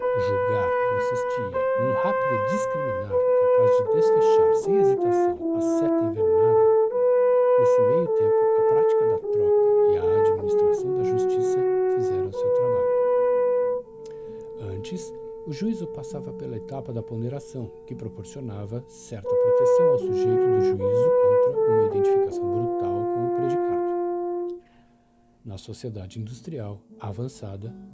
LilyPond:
\new Staff \with { instrumentName = "horn" } { \time 4/4 \tempo 4 = 78 b'2 c''2 | b'4 a'4 g'8 f'8 e'4 | a'4 b'4. a'4. | gis'4 a'8 gis'8 fis'2 |
b'2 a'2~ | a'1~ | a'4 b'4 fis'4 b'4 | a'8 g'8 f'2. | }